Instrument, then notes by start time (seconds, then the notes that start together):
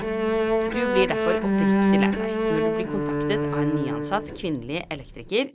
cello
0.00 A3
0.73 B3
1.09 A3
1.41 G3
2.14 A3
2.84 D3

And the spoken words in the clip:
Du blir derfor oppriktig lei deg når du blir kontaktet av en nyansatt kvinnelig elektriker